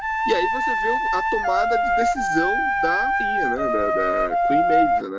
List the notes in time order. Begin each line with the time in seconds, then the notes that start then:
0.00 A5
1.43 F5
2.15 G5
3.56 D#5
4.29 F5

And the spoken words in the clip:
E aí você vê a tomada de decisão da rainha, né? Da, da Queen Maeve, né?